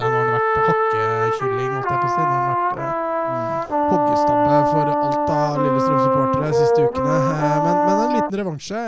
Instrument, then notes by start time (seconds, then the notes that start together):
trombone
0.00 A4
1.39 G4
1.83 F4
2.77 E4
3.69 D4
5.53 C4
6.47 A#3
6.91 C4
7.39 D4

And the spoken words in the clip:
Nå har han vært hakkekylling, holdt jeg på å si. Nå har han vært eh, hoggestabbe for alt av Lillestrøm-supportere siste ukene. Eh, men, men en liten revansje.